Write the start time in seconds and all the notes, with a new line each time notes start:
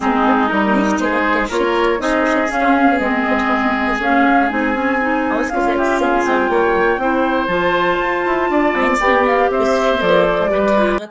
0.00 G#3 C4 D#4 G#4
0.48 G3 D#4 A#4
0.99 G#3 G#4 C5
1.48 A#3 F4 A#4 C#5
1.98 C4 D#4 G#4 D#5
2.47 C#4 F5
2.98 G#3 C4 D#5
3.99 C#4 F5
4.49 C4 D#4 G#5
4.73 C#4
5.00 D#4
5.49 C#4 F4 F5
5.77 G4 E5
5.98 G#4 F5
6.25 C4 G5
6.49 A#3 C#5
6.97 C4 E4 C5
7.47 F3 F4 A5
8.00 F4
8.25 E4
8.49 D4 D5
8.74 C4
9.00 B3 G4 G5
9.26 F5
9.49 C4 C5 E5
9.99 F3 A4 D5
10.48 G3 G4 B4
10.77 F4